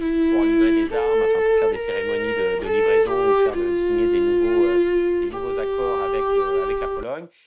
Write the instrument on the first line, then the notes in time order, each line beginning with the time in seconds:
viola
0.00 E4
0.91 A4
1.74 A#4
2.64 A4
3.06 G4
3.54 F4
5.32 G4